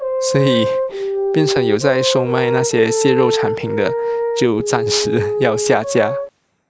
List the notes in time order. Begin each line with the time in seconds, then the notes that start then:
0.00 C5
0.90 G4
1.80 C5
2.25 A#4
2.70 A4
3.59 A#4
4.50 G#4
5.81 C#5